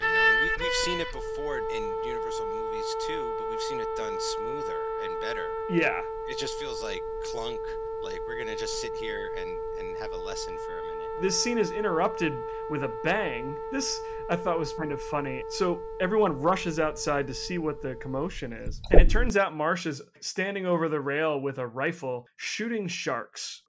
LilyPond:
\new Staff \with { instrumentName = "oboe" } { \time 4/4 \tempo 4 = 105 a'4 b'4 a'2~ | a'1~ | a'1~ | a'1~ |
a'1~ | a'1~ | a'1~ | a'1 | }